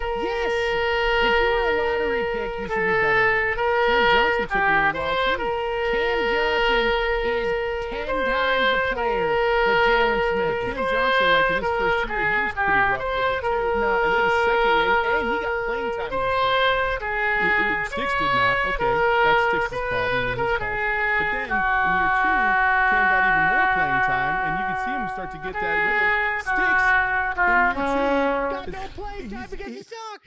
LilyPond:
\new Staff \with { instrumentName = "oboe" } { \time 4/4 \tempo 4 = 67 ais'2. a'4 | ais'4 g'8 c''8 ais'2~ | ais'4 c''4 ais'2 | c''4 ais'8 gis'8 g'8 c''8 ais'4~ |
ais'2 c''4 gis'4 | cis''4 ais'4 b'8. ais'16 gis'4 | fis'1~ | fis'8 gis'4 fis'4 f'8 cis'4 | }